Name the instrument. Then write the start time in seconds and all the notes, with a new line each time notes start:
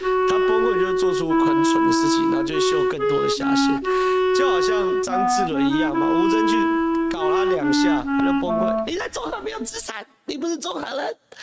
clarinet
0.00 F#4
1.26 E4
2.49 F#4
2.97 G#4
3.36 C#4
3.82 F#4
5.06 B3
5.50 C#4
5.69 D#4
5.91 E4
7.16 F#4
7.58 D4
8.02 C#4
8.44 A3